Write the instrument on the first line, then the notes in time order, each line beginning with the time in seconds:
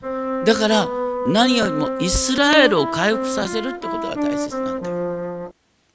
bassoon
0.02 C4
0.68 B3
1.37 C4
2.44 D4
2.74 E4
3.10 C4
3.44 F4
3.81 E4
4.14 D4
4.50 C4
4.80 F3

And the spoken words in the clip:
だから何よりもイスラエルを回復させるってことが大切なんだ。